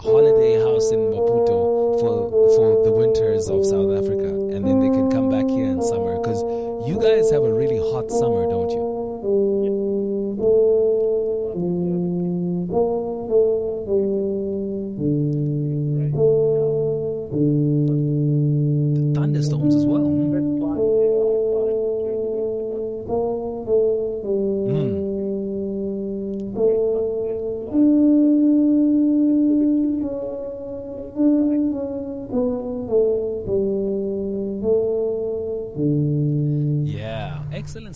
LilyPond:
\new Staff \with { instrumentName = "tuba" } { \time 4/4 \tempo 4 = 52 a4 ais4 a4 g4 | c'4 ais4 a4 ais4 | g4 a4 f4 ais8 a8 | g4 d4 a4 d4~ |
d4 d'4 a2 | ais8 a8 g2 a4 | d'2 cis'4 d'8 cis'8 | b8 a8 g4 a4 d4 | }